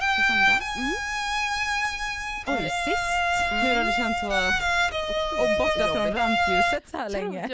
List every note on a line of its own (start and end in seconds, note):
0.00 0.60 G5
0.60 2.44 G#5
2.46 4.29 F5
4.29 4.60 F#5
4.60 4.90 F5
4.91 6.13 D#5
6.16 6.77 F5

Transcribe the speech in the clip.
Cassandra? Oj, sist, Mm. hur har det känts att vara Otroligt och borta från jobbigt. rampljuset så här Otroligt länge?